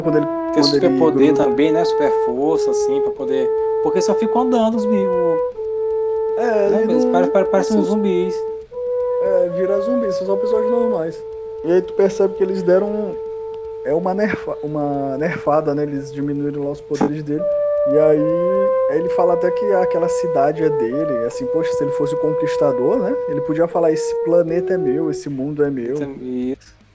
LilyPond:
\new Staff \with { instrumentName = "horn" } { \time 4/4 \tempo 4 = 76 e'4 fis'8 gis'8 a'4 gis'4 | a'2 b'4 a'4~ | a'2. b'4 | cis''4 b'4 a'2~ |
a'1~ | a'2 d''4 c''4 | b'2 a'8 d''8 b'4~ | b'2 ais'4 fis'4 | }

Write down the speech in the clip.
Quando ele. Tem quando super poder gruda. também, né? Super força, assim, pra poder. Porque só ficam andando os bichos. É, né? não... Parece, parece uns zumbis. É, vira zumbis, são só pessoas normais. E aí tu percebe que eles deram. É uma, nerfa, uma nerfada, né? Eles diminuíram lá os poderes dele. E aí ele fala até que aquela cidade é dele, assim, poxa, se ele fosse o conquistador, né? Ele podia falar, esse planeta é meu, esse mundo é meu. Isso.